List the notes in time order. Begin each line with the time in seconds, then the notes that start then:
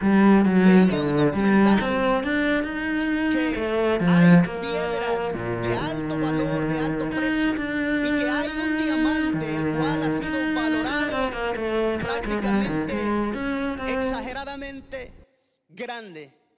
0.01 G3
0.45 F#3
0.91 D3
1.33 G3
1.80 C4
2.23 D4
2.63 D#4
3.55 A3
4.00 F3
4.45 A#3
5.34 A#2
5.79 D#3
7.11 D#4
7.56 D4
8.45 D#4
9.33 D#3
10.21 D#4
10.89 D4
11.11 C4
11.32 A#3
11.56 A3
12.01 A#3
12.25 G#3
12.42 G3
12.66 D#3
12.90 G#3
13.34 C#4
13.78 C4